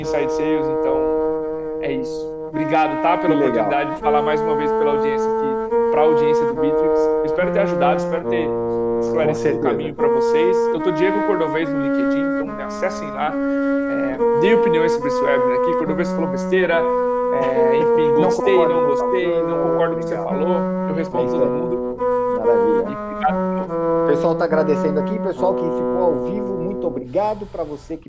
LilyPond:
\new Staff \with { instrumentName = "bassoon" } { \time 4/4 \tempo 4 = 71 dis2. dis'4~ | dis'8. a2 ais4 dis16~ | dis8. f4 ais,2 ais16~ | ais8. dis'4 cis'4 gis4 cis'16~ |
cis'8. ais4 b4 fis4 b16~ | b8. ais4 b4 e4~ e16 | fis4 b,4 b8 ais8 gis8 fis8 | e4 fis4 b,2 | }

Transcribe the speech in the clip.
inside sales. Então, é, é isso. Obrigado, tá, pela oportunidade de falar mais uma vez pela audiência aqui, para a audiência do Bitrix. espero ter ajudado, espero ter esclarecido o caminho para vocês. Eu tô Diego Cordovez no LinkedIn, então me acessem lá. É, dê opiniões sobre esse webinar aqui. Cordovez falou besteira. É, enfim, gostei, não, não gostei, coisa, não concordo com o que você falou. Eu respondo é todo mundo. Maravilha. E obrigado de novo pessoal está agradecendo aqui, pessoal que ficou ao vivo, muito obrigado. Para você que